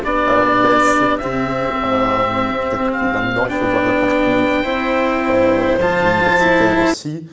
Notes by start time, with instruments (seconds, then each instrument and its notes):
0.00 bassoon B3, cello D4, violin G4, oboe D5
1.18 bassoon C4, cello C4, oboe E5
2.92 oboe F5
3.48 bassoon B3, cello D4, oboe G5
4.62 bassoon C4, cello E4, violin C5
5.78 bassoon F3, cello F4, oboe A5
6.39 cello E4